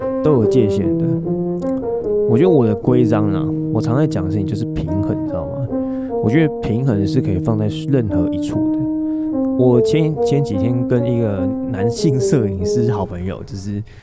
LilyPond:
\new Staff \with { instrumentName = "tuba" } { \time 4/4 \tempo 4 = 148 c'4 g4 e4 f4 | c'8 ais8 gis4 ais4 dis4~ | dis1 | dis'4 cis'4 c'4 ais4~ |
ais4 dis2. | d'4 dis'2 c'4 | a4 ais4 c'4 cis'4 | c'4 ais8 gis8 g4 gis4 | }